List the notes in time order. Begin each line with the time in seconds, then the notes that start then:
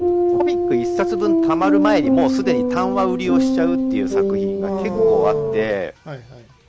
0.00 F4
1.23 E4
1.61 D4
2.03 C4
2.43 B3
3.28 C4
4.10 G3
4.94 A3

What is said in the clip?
コミック一冊分溜まる前にもうすでに単話売りをしちゃうっていう作品が結構あって、はいはい。